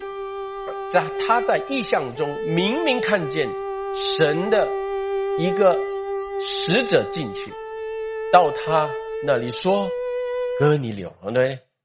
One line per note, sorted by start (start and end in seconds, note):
0.00 2.11 G4
2.15 3.19 A4
3.19 7.48 G4
7.49 9.63 A4
9.65 10.72 B4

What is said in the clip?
在他在意象中明明看见神的一个使者进去，到他。那里说，哥尼流，对，